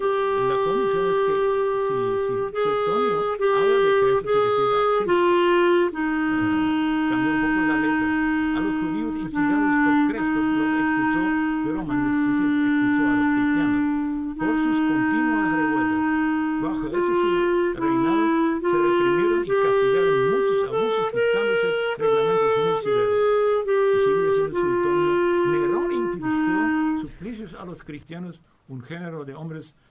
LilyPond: \new Staff \with { instrumentName = "clarinet" } { \time 4/4 \tempo 4 = 71 g'2. gis'4 | g'4 gis'4 f'4 dis'4~ | dis'2. d'4 | dis'2 d'2~ |
d'4 dis'2. | f'4 e'4 f'4 g'4~ | g'8 a'8 ais'4 a'4 gis'4 | g'4 f'2 dis'4 | }